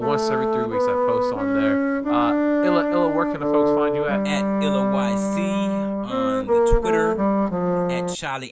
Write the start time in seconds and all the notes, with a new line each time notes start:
0.00 A3
0.70 B3
1.34 C#4
2.03 D4
3.38 D3
4.07 G3
6.08 C4
6.46 A#3
6.81 A3
7.16 G3
7.49 F3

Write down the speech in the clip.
once every three weeks I post on there. Uh, Illa Illa, where can the folks find you at? at Illa YC on the Twitter, at Charlie